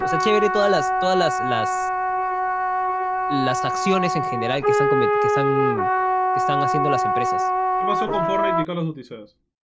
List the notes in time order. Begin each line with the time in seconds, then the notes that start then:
0.00 F#4
4.63 G#4
5.77 F#4
8.09 E4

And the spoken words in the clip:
O sea, chévere todas las, todas las, las, las acciones en general que están, que están, que están haciendo las empresas. ¿Qué pasó con. Fortnite y Call of Duty?